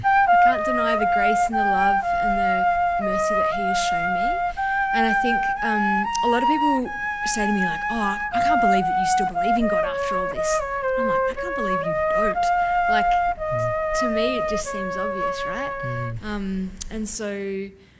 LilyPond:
\new Staff \with { instrumentName = "flute" } { \time 4/4 \tempo 4 = 119 g''8 f''8 dis''4 f''4 g''4 | f''2 dis''4 f''4~ | f''4 g''2 gis''4 | ais''4. gis''2~ gis''8~ |
gis''8 f''4 fis''4 f''8 dis''8 cis''8~ | cis''8 dis''8 cis''8 c''4 cis''4 dis''8~ | dis''8 f''2 dis''4.~ | dis''4 cis''2. | }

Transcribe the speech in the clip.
I can't deny the grace and the love and the mercy that He has shown me. And I think um, a lot of people say to me, like, oh, I can't believe that you still believe in God after all this. And I'm like, I can't believe you don't. Like, t- to me, it just seems obvious, right? Um, and so